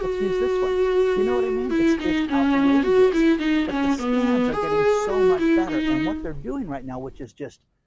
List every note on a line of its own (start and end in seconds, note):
0.00 1.70 F#4
1.70 1.98 E4
1.99 2.27 D#4
2.29 2.83 C#4
2.83 3.11 F#4
3.13 3.39 E4
3.39 3.67 D#4
3.69 3.98 C#4
3.98 4.53 B3
4.53 5.09 G#4
5.09 5.37 F#4
5.39 5.67 E4
5.67 6.24 D#4